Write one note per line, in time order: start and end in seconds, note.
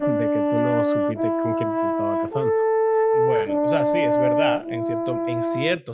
0.00 1.15 D4
1.15 2.30 E4
2.31 3.46 A4
3.46 4.62 D4
4.62 5.77 E4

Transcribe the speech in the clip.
de que tú no supiste con quién te estabas casando, Bueno, o sea, sí, es verdad, en cierto, en cierto